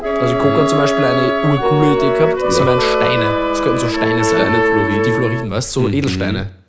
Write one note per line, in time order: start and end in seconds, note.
0.00 1.59 C#4
0.00 1.56 G#4
0.00 2.35 C#5
0.00 1.55 E5
1.55 2.38 A#3
1.55 3.14 F#4
1.55 1.94 F#5
1.97 2.36 E5
2.35 2.75 B3
2.35 3.91 B4
2.35 3.93 D5
2.75 3.13 A3
3.14 3.93 G#3
3.14 5.48 E4
3.92 5.49 A3
3.92 5.47 A4
3.92 5.49 C#5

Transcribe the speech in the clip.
also Coco hat zum Beispiel eine urcoole Idee gehabt, sie Ja. meinen Steine. Das könnten so Steine sein. Steine, Fluoriden. Die Fluoriden, weißt du, so Edelsteine.